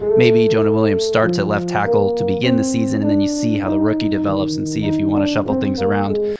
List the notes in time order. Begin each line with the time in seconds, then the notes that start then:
0.00 A3
1.21 F3
1.84 A#3
2.42 C4
3.02 D4
3.65 D#4
4.25 D#3
4.82 D#4
5.14 D4
5.48 C4
5.77 A#3
6.07 G#3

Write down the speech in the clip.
Maybe Jonah Williams starts at left tackle to begin the season, and then you see how the rookie develops and see if you want to shuffle things around.